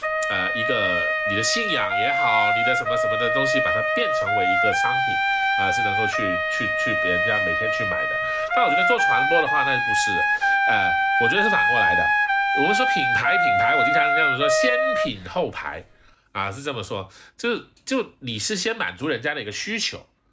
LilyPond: \new Staff \with { instrumentName = "trumpet" } { \time 4/4 \tempo 4 = 127 dis''1 | f''2 dis''2~ | dis''4 f''4 g''2~ | g''4 dis''2.~ |
dis''2 f''4 g''4 | gis''2 g''2 | gis''2 g''2 | f''2~ f''8 dis''4. | }